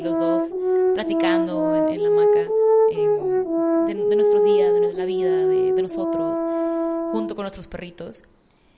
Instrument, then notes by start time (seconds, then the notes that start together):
horn
0.00 E4
0.51 F#4
1.01 E4
1.48 D#4
1.95 G#4
2.46 A4
2.94 G#4
3.20 F#4
3.44 E4
3.93 G#4
4.93 F#4
5.89 E4